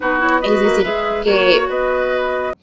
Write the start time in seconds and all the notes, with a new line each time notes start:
0.00 B3 D#4 F#4 B4
0.19 E4 C#5
0.40 F#4 B4 D#5
0.63 A#3
0.83 G#3 G#4 E5
1.25 A#3 F#4 C#5
1.69 B3 B4 D#5